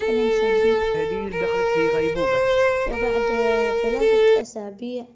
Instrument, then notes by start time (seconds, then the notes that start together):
violin
0.00 A4
1.31 A#4
2.15 C5
2.92 A#4
3.99 A4